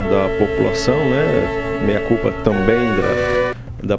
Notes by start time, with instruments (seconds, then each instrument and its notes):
0.00 tuba A3, cello C#4, violin A4, trumpet E5
2.49 tuba A#3, cello F#4, violin C#5, trumpet F#5
3.01 tuba B3, violin B4, trumpet D5